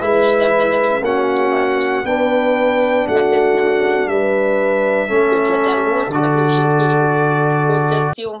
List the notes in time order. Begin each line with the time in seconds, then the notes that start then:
0.00 G#3 E4 B4 E5
1.01 A#3 C#4 F#4 F#5
2.03 B3 D4 B4 G5
3.07 A3 F#4 F#5
4.06 G3 B4 E5
5.08 A3 C#4 A4
6.07 D3 F#4 D5